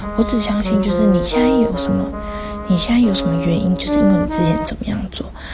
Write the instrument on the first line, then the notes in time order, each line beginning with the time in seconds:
bassoon
0.01 G#3
0.63 F#3
0.86 F3
1.30 D#3
1.71 C#3
2.11 G#3
3.01 C#3
3.85 D4
4.28 D#4